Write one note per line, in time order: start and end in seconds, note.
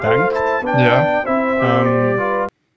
0.00 0.61 A3
0.00 0.31 F4
0.00 0.63 C5
0.00 0.31 F5
0.31 0.62 E4
0.31 0.65 A5
0.61 1.22 B3
0.61 1.24 D4
0.61 1.24 D5
0.61 1.26 G5
1.24 1.88 C4
1.24 1.57 E4
1.24 2.17 C5
1.24 1.84 E5
1.59 2.18 G4
1.84 2.49 G3
1.84 2.46 D5
2.18 2.49 F4
2.18 2.49 B4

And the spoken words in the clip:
denkt. Ja. Ähm,